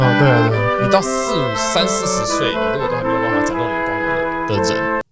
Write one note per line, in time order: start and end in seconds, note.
0.00 0.26 G3
0.00 0.49 D4
0.00 0.24 B4
0.00 0.50 G5
0.24 0.52 A3
0.24 0.50 C5
0.49 0.77 B3
0.49 1.49 G4
0.49 1.00 D5
0.49 0.77 D5
0.77 1.01 G3
0.77 1.00 B4
1.00 1.25 C4
1.00 2.26 C5
1.00 2.01 E5
1.25 1.50 B3
1.52 1.77 A3
1.52 2.28 A4
1.77 2.00 G3
2.00 2.25 F#3
2.00 2.51 D5
2.26 2.51 G#3
2.26 2.53 E4
2.26 2.78 B4
2.51 2.76 A3
2.51 2.77 A3
2.51 3.54 C5
2.77 3.02 E3
2.77 3.01 B3
2.77 2.89 A4
2.89 3.02 G#4
3.01 3.27 C4
3.01 5.01 E4
3.01 3.52 A4
3.30 3.51 D4
3.51 4.02 E4
3.51 4.53 G#4
3.51 4.54 B4
4.05 4.53 E3
4.53 5.01 A3
4.53 5.01 A4
4.53 5.01 C5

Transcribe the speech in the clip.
哦，对啊，对啊。你到四五三四十岁，你如果都还没有办法展露你的光芒的的人。